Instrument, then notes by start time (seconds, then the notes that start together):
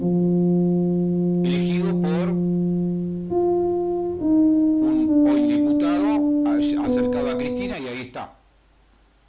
tuba
0.00 F3
3.30 F4
4.20 D#4
5.07 D4
6.85 B3